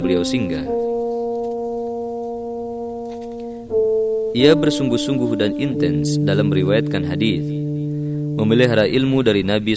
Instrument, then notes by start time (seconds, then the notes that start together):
tuba
0.00 C4
0.65 A#3
3.69 A3
4.39 D4
5.71 D3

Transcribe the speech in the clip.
beliau singgah. Ia bersungguh-sungguh dan intens dalam meriwayatkan hadis, memelihara ilmu dari Nabi